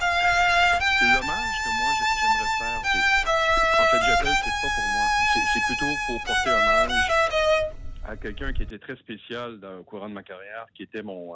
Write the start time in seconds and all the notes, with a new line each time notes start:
0.00 F5
0.80 G5
1.21 A5
2.83 G5
3.26 E5
4.01 F5
4.24 G5
4.42 G#5
6.26 F#5
6.46 E5
6.88 F#5
7.09 E5
7.30 D#5